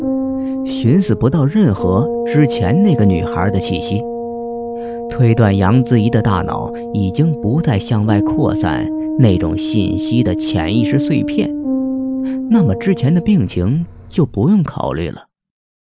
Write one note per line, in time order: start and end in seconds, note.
0.00 0.85 C4
0.85 1.75 G#3
1.76 8.03 A#3
8.06 10.74 D#4
10.74 11.62 D4
11.62 12.50 C4
12.50 13.40 A#3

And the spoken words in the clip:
寻思不到任何之前那个女孩的气息，推断杨子怡的大脑已经不再向外扩散那种信息的潜意识碎片，那么之前的病情就不用考虑了。